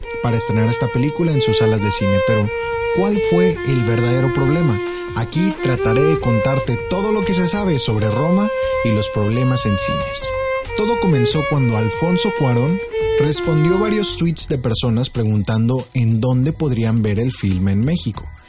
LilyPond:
\new Staff \with { instrumentName = "violin" } { \time 4/4 \tempo 4 = 135 ais'2. a'4 | ais'8 c''4 ais'4. a'4 | f'1 | dis'8 f'8 g'4 c''4 ais'4~ |
ais'2 c''2~ | c''4 cis''2 c''4 | ais'4 gis'8 cis''8 ais'2~ | ais'4 a'4 f'2 | }